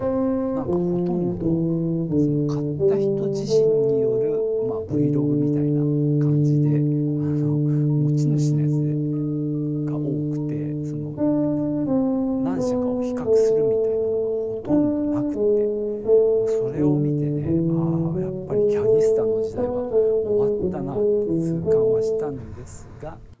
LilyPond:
\new Staff \with { instrumentName = "tuba" } { \time 4/4 \tempo 4 = 86 c'4 f4 e4 d4 | g4 a2 d4~ | d1~ | d1 |
d'4 c'4 b4 a4~ | a4 d'4 gis4 a4 | d4 e4 fis8 gis8 a4 | b8 a8 gis8 fis8 gis8 e8 a4 | }